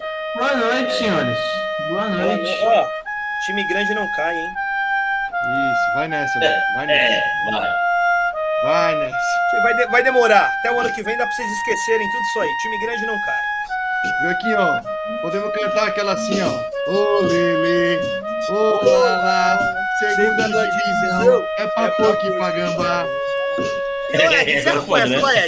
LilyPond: \new Staff \with { instrumentName = "clarinet" } { \time 4/4 \tempo 4 = 79 dis''1 | gis''2 g''4 f''4 | g''4 gis''4 f''4 dis''4 | f''4 g''4. gis''8 ais''4~ |
ais''4 gis''4 fis''4 f''8 dis''8~ | dis''2 cis''2 | dis''4 f''4 fis''4 f''4 | dis''2 cis''2 | }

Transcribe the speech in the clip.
Boa noite, senhores. Boa noite. Ó, time grande não cai, hein? Isso, vai nessa, Beco, vai nessa. É, vai. Vai nessa. Vai, de- vai demorar. Até o ano que vem dá para vocês esquecerem tudo isso aí. Time grande não cai. Viu aqui, ó. Podemos cantar aquela assim, ó. Ô, Lele, ô, Lala, segunda Segunda divisão, divisão, é pra é pra pouco e pouco pra gambá. E o Ed, você não Agora conhece né?